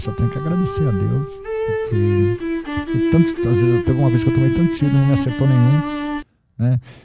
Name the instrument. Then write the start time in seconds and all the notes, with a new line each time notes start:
viola
0.03 G4
1.44 A4
1.91 F4
2.40 E4
2.65 D4
2.86 E4
3.36 F4
3.84 E4
4.79 C#4
5.27 D4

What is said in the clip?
só tenho que agradecer a Deus, porque porque tanto às vezes teve uma vez que eu tomei tanto tiro, não me acertou nenhum, né?